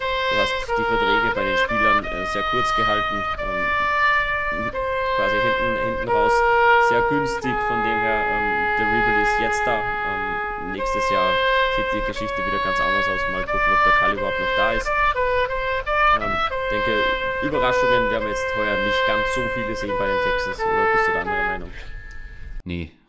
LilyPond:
\new Staff \with { instrumentName = "oboe" } { \time 4/4 \tempo 4 = 89 c''4 ais'4 c''8 d''8 dis''4~ | dis''4 d''2 c''4~ | c''4 ais'2 gis'4~ | gis'1 |
c''2 cis''2 | d''4 c''4 d''8 b'8 c''8 d''8 | e''8 c''4. b'4 c''4~ | c''4. b'4 a'4 gis'8 | }